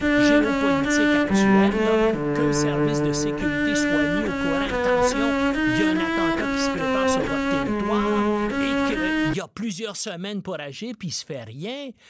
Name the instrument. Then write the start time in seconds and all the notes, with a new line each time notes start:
cello
0.01 D4
0.43 C#4
0.84 D4
1.29 G3
1.72 A3
2.13 D3
3.39 D4
4.26 C#4
4.70 B3
5.12 C#4
5.54 D#4
5.96 E4
6.40 C#4
6.78 C4
7.26 C#4
7.66 G#3
8.50 C#4
8.93 D#4